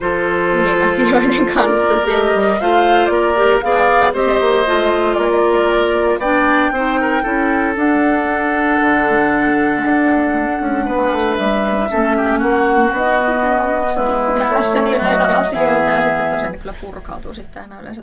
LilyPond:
<<
  \new Staff \with { instrumentName = "flute" } { \time 4/4 \tempo 4 = 116 c''2. d''4 | dis''4 f''4 d''4 f''4 | dis''2 d''2 | g''2. fis''4~ |
fis''1~ | fis''2 e''2 | fis''4 dis''2 b'4 | cis''4 dis''4 e''2 | }
  \new Staff \with { instrumentName = "oboe" } { \time 4/4 a'2. ais'4~ | ais'4 c''4 ais'4 d''4 | c''2 ais'2 | d''4 c''8 ais'8 a'2~ |
a'1~ | a'4 b'2 a'8 g'8 | fis'2. e'4~ | e'4 fis'4 gis'2 | }
  \new Staff \with { instrumentName = "clarinet" } { \time 4/4 f'1 | g'4 f'4. g'8 gis'4 | g'4 f'2. | d'4 dis'4 e'4 d'4~ |
d'1~ | d'2. cis'4~ | cis'4 b2. | a2 b2 | }
  \new Staff \with { instrumentName = "bassoon" } { \time 4/4 f2. ais4 | a8 g8 a4 ais4 b4 | c'8 ais8 a4 ais2 | b4 c'4 cis'4 d'4~ |
d'4 d2 d'4~ | d'8 cis'8 b8 a8 g4 a4 | ais4 b2 gis4 | a4 fis4 e2 | }
>>